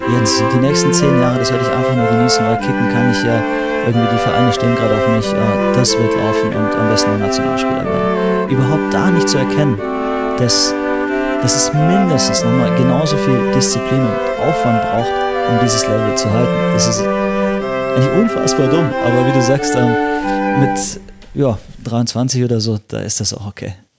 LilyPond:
<<
  \new Staff \with { instrumentName = "flute" } { \time 4/4 \tempo 4 = 92 c''4. d''8 e''4 f''4 | g''2 f''4 e''4 | d''4 c''4 d''4 e''4 | d''8 c''8 b'2 d''4~ |
d''4 e''4 f''8 e''8 d''4~ | d''4 e''4 f''4 g''8 f''8 | e''4 d''2 e''4~ | e''4 g''4 fis''4 g''4 | }
  \new Staff \with { instrumentName = "violin" } { \time 4/4 g'4 a'8 b'8 c''2 | b'4 c''4 d''4 c''4 | b'4 a'4 g'2 | a'4 g'2 fis'4 |
g'2 c''2 | b'4 c''2 d''4~ | d''8 c''4. b'4 c''4 | g'4 c''4 a'4 b'4 | }
  \new Staff \with { instrumentName = "clarinet" } { \time 4/4 e'4 f'4 g'4 a'4 | d'2 g'2~ | g'8 f'8 e'4 d'4 c'4 | a4 d'2 c'4 |
d'2 c'4 a'4 | g'2 a'4 g'4~ | g'4 a'4 g'2 | c'8 d'8 e'4 d'2 | }
  \new Staff \with { instrumentName = "cello" } { \time 4/4 c'4 f4 c'4 a4 | g4 a4 b4 c'4 | g4 a4 b4 c'4 | fis4 g2 a4 |
b4 c'8 b8 a8 g8 f4 | g4 c'8 b8 a4 b4 | c'4 f4 g4 c4 | c'2 d'4 g4 | }
>>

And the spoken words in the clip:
Jetzt, mhm. die nächsten zehn Jahre, das werde ich einfach nur genießen, weil kicken kann ich ja irgendwie, die Vereine stehen gerade auf mich, äh, das wird laufen und am besten noch Nationalspieler werden. Überhaupt da nicht zu erkennen, dass dass es mindestens nochmal genauso viel Disziplin und Aufwand braucht, um dieses Level zu halten. Das ist eigentlich unfassbar dumm, aber wie du sagst, ähm, mit ja, 23 oder so, da ist das auch okay.